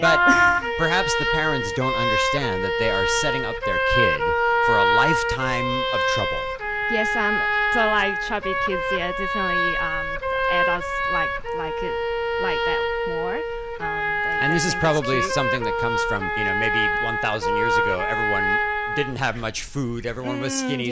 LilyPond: \new Staff \with { instrumentName = "oboe" } { \time 4/4 \tempo 4 = 100 f'4 ais'2 c''4 | ais'2 c''4 ais'4~ | ais'4 c''2 gis'4~ | gis'2 cis''8 c''8 cis''4~ |
cis''4 c''4 cis''4 ais'4~ | ais'2. gis'4~ | gis'4 cis''8 c''8 ais'4 gis'4~ | gis'4 ais'4 gis'2 | }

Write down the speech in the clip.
But perhaps the parents don't understand that they are setting up their kid for a lifetime of trouble. Yes, um, so like chubby kids, yeah, definitely. Um, adults like like it like that more. Um, they, And they this is probably something that comes from, you know, maybe 1,000 years ago, everyone didn't have much food. Everyone was skinny.